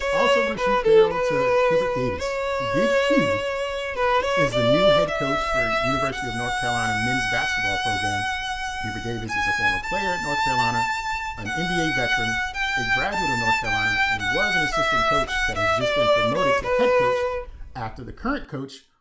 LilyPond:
\new Staff \with { instrumentName = "violin" } { \time 4/4 \tempo 4 = 110 cis''4 b'8 a'8 b'2 | cis''2.~ cis''16 b'8 cis''16~ | cis''16 d''4 e''2 fis''8.~ | fis''1~ |
fis''4 gis''4 a''2~ | a''4 fis''2 g''4 | a''4 g''4 fis''4 e''4 | fis''8 e''8 d''4 cis''8 b'4. | }